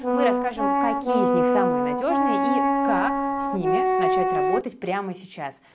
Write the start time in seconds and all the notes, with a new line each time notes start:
0.00 B3
0.53 C#4
1.03 B3
2.04 C#4
3.59 F#4